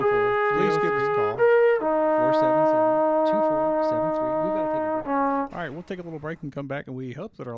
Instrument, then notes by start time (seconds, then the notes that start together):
trombone
0.00 G#4
1.38 A#4
1.80 D#4
5.05 C#4